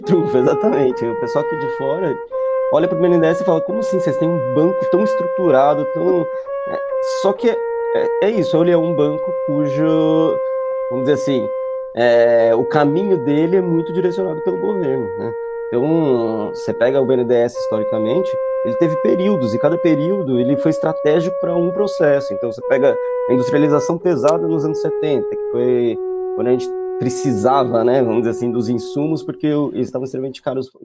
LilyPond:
\new Staff \with { instrumentName = "horn" } { \time 4/4 \tempo 4 = 65 gis'4 ais'4. c''8 cis''4 | c''2. cis''8 c''8 | ais'4 c''2.~ | c''4 ais'2.~ |
ais'2. c''4~ | c''2 cis''2~ | cis''8 b'4. gis'2 | fis'1 | }